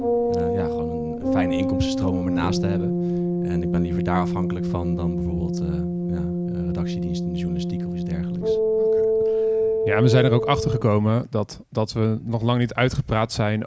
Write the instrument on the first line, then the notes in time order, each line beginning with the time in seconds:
tuba
0.00 A#3
1.22 C4
2.42 F3
8.41 A3